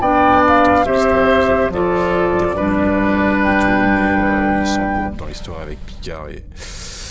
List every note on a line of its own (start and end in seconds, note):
0.00 0.85 B3
0.00 0.85 D4
0.00 0.85 D5
0.00 0.43 G5
0.47 0.85 F5
0.85 1.69 C4
0.85 1.71 G4
0.85 1.71 C5
0.85 1.71 E5
1.69 2.54 F3
1.69 2.56 F4
1.69 2.56 A4
1.69 3.42 D5
2.56 5.16 G3
2.56 5.13 D4
2.56 5.13 B4
3.42 5.13 G5